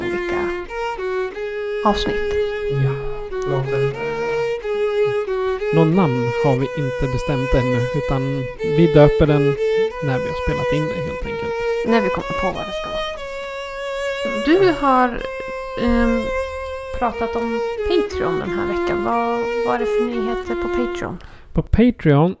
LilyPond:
\new Staff \with { instrumentName = "violin" } { \time 4/4 \tempo 4 = 91 f'4 ais'8 fis'8 gis'2~ | gis'4 fis'8 gis'8 ais'4 gis'4 | fis'8 gis'8 ais'4 b'2~ | b'4 a'4 gis'8 a'8 b'4~ |
b'4 ais'4 b'8 cis''8 dis''4 | cis''2. c''4~ | c''2 ais'4 gis'8 fis'8 | f'4 ais'4 gis'8 fis'8 f'4 | }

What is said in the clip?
olika avsnitt. Ja, låter... eh, Någon namn har vi inte bestämt ännu utan vi döper den när vi har spelat in det helt enkelt. När vi kommer på vad det ska vara. Du har ehm, pratat om Patreon den här veckan. Vad, vad är det för nyheter på Patreon? På Patreon